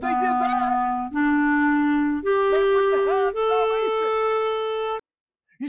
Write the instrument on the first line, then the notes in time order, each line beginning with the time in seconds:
clarinet
0.02 B3
1.11 D4
2.22 G4
3.33 A4